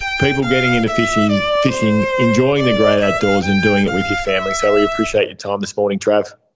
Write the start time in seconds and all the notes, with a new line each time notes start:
0.00 G5
0.42 F5
0.87 E5
1.29 D5
1.68 C5
2.56 D5
3.02 E5
3.21 F5
3.42 G5
3.87 F5
4.26 E5